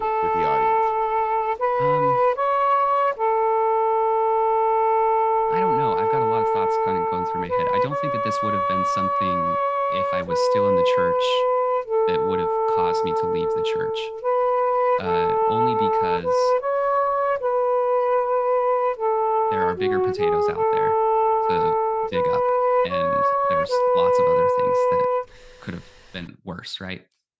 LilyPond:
\new Staff \with { instrumentName = "saxophone" } { \time 4/4 \tempo 4 = 76 a'2 b'4 cis''4 | a'1~ | a'4. b'8 cis''2~ | cis''4 b'2 a'4~ |
a'2 b'4 a'4~ | a'8 b'8 cis''4 b'2 | a'4 fis'8 gis'8 a'2 | b'4 cis''4 b'2 | }